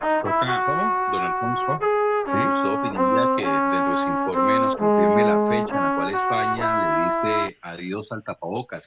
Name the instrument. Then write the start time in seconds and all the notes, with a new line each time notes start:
trombone
0.02 D#4
0.26 E4
0.47 F#4
1.81 G#4
2.26 C#4
2.96 C4
3.42 C#4
4.32 C4
4.78 G#3
5.69 C#4
6.12 F#4
6.60 E4